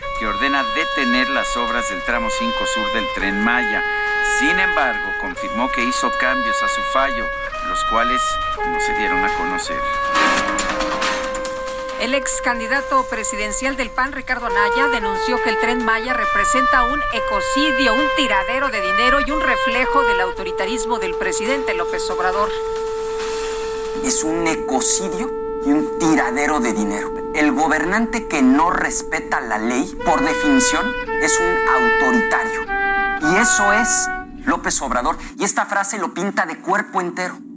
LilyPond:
\new Staff \with { instrumentName = "oboe" } { \time 4/4 \tempo 4 = 56 cis''2 c''4 gis'4~ | gis'4 cis''2 dis''4 | gis'4 cis''4 c''2~ | c''4. ais'8 a'4 d''4 |
c''4. d''8 c''8 ais'8 a'4~ | a'1~ | a'1 | b'4 a'4. g'8 fis'4 | }